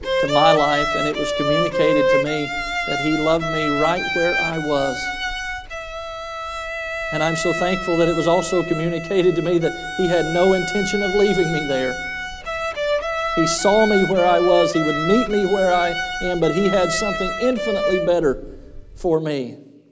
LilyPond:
\new Staff \with { instrumentName = "violin" } { \time 4/4 \tempo 4 = 106 c''8 d''8 e''4 d''4 c''4 | f''2 e''4 g''4 | fis''2 e''2~ | e''1~ |
e''4 fis''2.~ | fis''2 e''8 d''8 e''4 | fis''4 d''4 e''4 fis''4~ | fis''4 e''2 d''4 | }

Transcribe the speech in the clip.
to my life and it was communicated to me that He loved me right where I was. And I'm so thankful that it was also communicated to me that He had no intention of leaving me there. He saw me where I was, He would meet me where I am, but He had something infinitely better for me